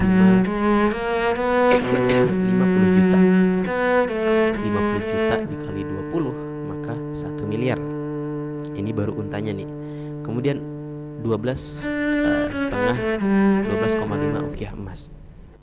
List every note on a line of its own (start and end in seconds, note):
0.00 0.44 F#3
0.46 0.91 G#3
0.91 1.36 A#3
1.36 1.81 B3
1.81 2.27 B2
2.28 3.64 F#3
3.66 4.08 B3
4.08 4.53 A3
4.56 5.00 G#3
5.00 5.44 A3
5.44 11.81 D3
11.82 12.50 D4
12.51 12.71 C#4
12.71 12.94 B3
12.96 13.19 A3
13.19 13.63 G3
13.63 14.07 A3
14.07 14.52 D3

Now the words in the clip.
5 50 juta. 50 juta dikali 20 maka 1 miliar. Ini baru untanya nih. Kemudian 12 uh, eh, setengah 12,5 ukiah emas.